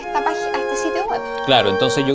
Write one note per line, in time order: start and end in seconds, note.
0.00 1.07 F4
0.00 1.07 G#4
0.00 0.51 F5
0.00 1.07 G#5
0.51 1.05 C5
1.07 2.11 A#3
1.07 2.11 A#4
1.07 2.11 C#5
1.07 2.11 G5